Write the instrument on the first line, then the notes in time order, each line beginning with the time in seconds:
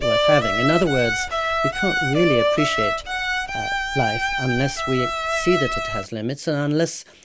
violin
0.01 D5
0.41 E5
0.86 F#5
1.30 E5
1.72 F#5
2.14 D5
2.57 E5
3.05 F#5
3.47 G5
4.76 E5